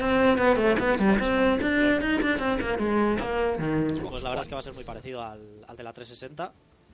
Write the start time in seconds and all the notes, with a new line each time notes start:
0.00 C4
0.38 B3
0.56 A3
0.79 B3
0.99 G3
1.19 C4
1.61 D4
2.01 D#4
2.22 D4
2.39 C4
2.60 A#3
2.78 G#3
3.19 A#3
3.58 D#3